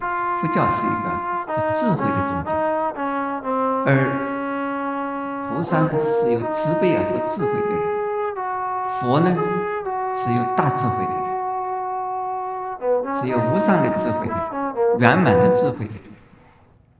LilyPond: \new Staff \with { instrumentName = "trombone" } { \time 4/4 \tempo 4 = 122 f'2. dis'4 | cis'4 dis'4 cis'4 c'4 | cis'2.~ cis'8 c'8 | ais4 dis'2 gis'4~ |
gis'4 fis'2 gis'4 | fis'1~ | fis'2 b8 cis'8 dis'4~ | dis'4 e'8 cis'8 ais8 b16 cis'16 b4 | }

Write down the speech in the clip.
佛教是一个这智慧的宗教，而。菩萨呢是有慈悲啊和智慧的人，佛呢是有大智慧的人，是有无上的智慧的人，圆满的智慧的人。